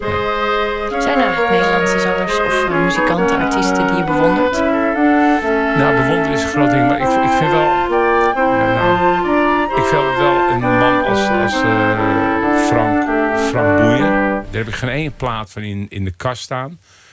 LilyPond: <<
  \new Staff \with { instrumentName = "flute" } { \time 4/4 \tempo 4 = 133 dis''2 f''2 | dis''2 cis''4 fis''4~ | fis''2 e''4 fis''4 | e''2~ e''8 f''4 g''8~ |
g''8 a''4 g''2 a''8~ | a''8 ais''2 a''4 g''8~ | g''2.~ g''8 fis''8~ | fis''4 e''4 d''4 b'4 | }
  \new Staff \with { instrumentName = "oboe" } { \time 4/4 c''2 cis''2~ | cis''4 c''4 gis'4 cis''8 b'16 ais'16~ | ais'4 b'4. a'4.~ | a'2.~ a'8 c''8~ |
c''4. d''4 c''4.~ | c''8 d''4 c''2 d''8~ | d''8 b'4 c''4 a'4.~ | a'4 g'4 fis'4 g'4 | }
  \new Staff \with { instrumentName = "clarinet" } { \time 4/4 gis'2. ais'4~ | ais'4 gis'8 fis'8 f'8 dis'8 cis'4~ | cis'4 d'4 e'4 d'4 | cis'2~ cis'8 d'4 e'8~ |
e'8 f'2 e'4 f'8~ | f'4. g'4 f'4 d'8~ | d'8 g'8 f'8 dis'4 e'4.~ | e'8 d'4 cis'8 d'2 | }
  \new Staff \with { instrumentName = "bassoon" } { \time 4/4 gis2 cis'8 c'8 ais8 gis8 | fis4 gis4 cis'8 b8 ais8 gis8 | fis4 b4 cis'4 d'4 | a2~ a8 d'4 c'8~ |
c'8 f'4 ais4 c'4 f8~ | f8 d'4 e'4 f'4 b8~ | b8 g4 c'4 cis'4 d'8~ | d'4 a4 d4 g4 | }
>>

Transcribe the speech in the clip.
Nee. Zijn er eigenlijk Nederlandse zangers of uh, muzikanten, artiesten die je bewondert? Nou, bewonderen is een groot ding. Maar ik, ik vind wel. Nou, ik vind wel een man als, als uh, Frank, Frank Boeien. Daar heb ik geen ene plaat van in, in de kast staan.